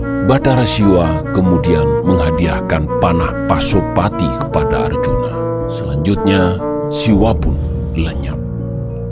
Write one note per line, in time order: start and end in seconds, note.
0.00 0.40 C#4
0.40 0.79 D#4
0.79 1.00 E4
1.03 1.23 D#4
1.23 1.42 C#4
1.42 1.63 B3
1.63 2.03 A#3
2.03 2.41 B3
2.41 2.82 F#3
2.86 3.27 B3
3.30 3.69 C#4
3.69 4.11 D#4
4.11 4.50 E4
4.50 4.90 A3
4.90 5.29 B3
5.29 6.12 E3
6.14 6.55 A3
6.57 7.39 D3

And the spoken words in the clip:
Batara Siwa kemudian menghadiahkan panah Pasopati kepada Arjuna. Selanjutnya, Siwa pun lenyap.